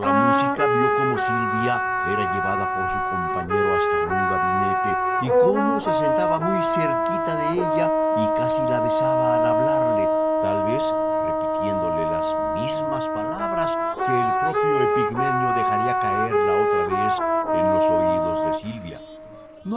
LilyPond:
\new Staff \with { instrumentName = "trombone" } { \time 4/4 \tempo 4 = 103 cis'4 gis'4 fis'2~ | fis'2 gis'4 fis'4~ | fis'4 b8 cis'8 dis'4 e'4~ | e'4 dis'2.~ |
dis'1~ | dis'2. e'4 | fis'4 gis'4 fis'2 | gis'4 fis'8 e'8 dis'2 | }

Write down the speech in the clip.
la música, vio cómo Silvia era llevada por su compañero hasta un gabinete y cómo se sentaba muy cerquita de ella y casi la besaba al hablarle, tal vez repitiéndole las mismas palabras que el propio Epigmenio dejaría caer la otra vez en los oídos de Silvia. No